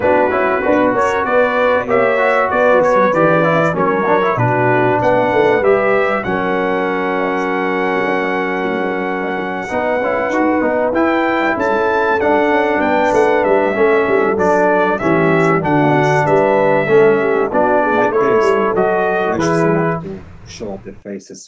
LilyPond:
<<
  \new Staff \with { instrumentName = "trumpet" } { \time 4/4 \tempo 4 = 96 b'4. cis''8 d''4 e''4 | d''8 cis''8 d''4 cis''4 b'4 | fis''4 e''4 fis''2~ | fis''1~ |
fis''4. g''4 a''4 fis''8~ | fis''8 g''8 fis''8 e''4. d''4 | e''4 fis''4 e''2 | d''4 cis''4 dis''4 b'4 | }
  \new Staff \with { instrumentName = "horn" } { \time 4/4 fis'4 b'8 ais'8 b'4 cis''4 | b'2 ais'4 fis'4 | b'2 ais'2~ | ais'2.~ ais'8 b'8~ |
b'2~ b'8 a'4.~ | a'8 b'4. a'2 | g'4 fis'4 b'4 a'8 g'8 | fis'8 gis'8 a'2 gis'4 | }
  \new Staff \with { instrumentName = "trombone" } { \time 4/4 d'8 e'8 fis'2 g'8 fis'8~ | fis'4 g'8 e'8 cis'8 d'16 e'16 d'4~ | d'4 g'4 cis'2~ | cis'2.~ cis'8 dis'8 |
e'8 fis'8 dis'8 e'2 d'8~ | d'2 cis'4 d'4 | cis'4 d'2 cis'4 | d'4 e'4 fis'4 e'4 | }
  \new Staff \with { instrumentName = "tuba" } { \time 4/4 b8 cis'8 d'8 cis'8 b4 ais4 | b4 e4 fis4 b,4 | b8 a8 g4 fis2~ | fis2.~ fis8 b8 |
cis'8 dis'8 b8 e'4 cis'4 d'8 | cis'8 b8 a8 g8 a8 g8 fis4 | e4 d4 g4 a4 | b4 a8 g8 fis4 e4 | }
>>